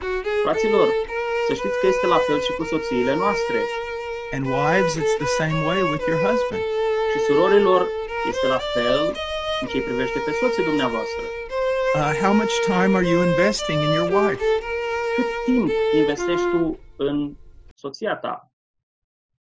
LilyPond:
\new Staff \with { instrumentName = "violin" } { \time 4/4 \tempo 4 = 115 fis'8 gis'8 a'4 ais'4 b'4~ | b'4 ais'2.~ | ais'8 b'4 a'8 b'8 cis''4 b'8~ | b'8 a'2. ais'8 |
c''8 d''4 dis''4 ais'4.~ | ais'2 c''4 ais'4~ | ais'4 c''4 d''4 g'8 a'8 | ais'2 a'4 f'4 | }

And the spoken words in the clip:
Fraților, să știți că este la fel și cu soțiile noastre. And wives, it's the same way with your husband. Și surorilor este la fel în ce îi privește pe soții dumneavoastră. Uh, how much time are you investing in your wife? Cât timp investești tu în soția ta?